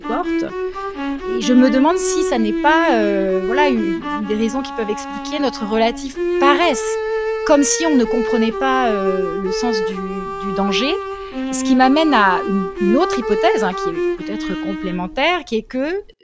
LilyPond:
\new Staff \with { instrumentName = "viola" } { \time 4/4 \tempo 4 = 127 d'8 e'8 fis'8 g'8 cis'8 fis'8 d'4 | fis'4 e'2 fis'4 | e'8 d'8 cis'2.~ | cis'4 f'4 a'2 |
ais'4 a'4 g'2 | a'4 g'2. | c'4 g'2 f'8 g'8 | a'4 g'8 f'8 dis'2 | }